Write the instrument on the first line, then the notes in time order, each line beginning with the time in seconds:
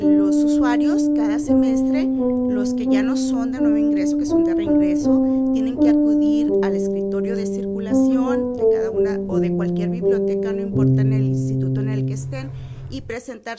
tuba
0.00 D4
1.47 C4
2.18 B3
2.85 C4
3.56 D4
4.30 E4
4.66 D4
5.03 C4
5.77 D4
6.47 G3
7.90 C4
8.24 B3
8.58 A3
8.93 G3
9.31 F3
10.01 G3
10.74 C3